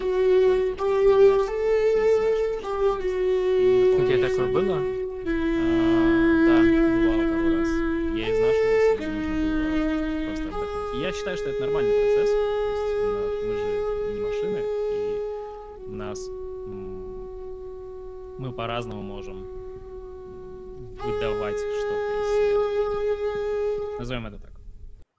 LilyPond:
\new Staff \with { instrumentName = "viola" } { \time 4/4 \tempo 4 = 80 fis'4 g'4 a'4. g'8 | fis'2. e'4~ | e'2. a'4 | dis'2 gis'2~ |
gis'1~ | gis'4 fis'2.~ | fis'1 | gis'1 | }